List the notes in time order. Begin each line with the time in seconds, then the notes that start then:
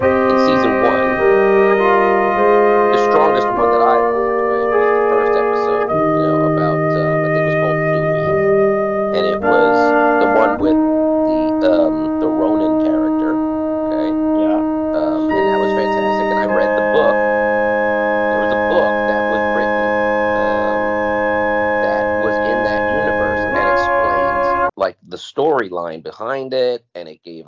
0.00 C4 G4 C5 D#5
1.18 G3 A#4
1.78 F4
2.34 G#3 C5
3.53 A#3 A#4 D5
4.13 G4
4.71 G#4
5.87 D#3 G4 D#5
8.24 G3
9.40 A#3 D4 F5
10.59 D#4 G5
15.28 G3 A#5
16.46 G#3 C5 G#5
23.50 C#4 F4 C#5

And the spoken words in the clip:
in season 1, the strongest one that I liked, right, was the first episode, you know, about um I think it was called The Duel and it was the one with the um the Ronin character, okay? Yeah. um, and that was fantastic. And I read the book. There was a book that was written um, that was in that universe and explained like the storyline behind it, and it gave